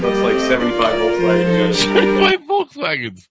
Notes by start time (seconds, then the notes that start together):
0.00 G3 A#3 G4 D#5
0.30 A3 C4
0.59 A#3 D4 F4 D5
0.74 D#4
0.91 F4 A#4
1.18 F3 C5
1.45 D#4 A4
1.71 G3 D4 G4 A#4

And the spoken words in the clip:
That's like 75 Volkswagen Jettas. 75 Volkswagens.